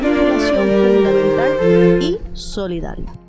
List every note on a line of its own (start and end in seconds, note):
0.00 0.27 A#3
0.00 0.54 D4
0.00 0.54 F4
0.00 1.04 D5
0.27 0.53 A3
0.53 1.06 G3
0.53 1.60 G4
0.53 1.57 A#4
1.04 1.59 D#3
1.04 2.10 C5
1.57 2.12 F3
1.57 2.14 F4
1.57 2.10 A4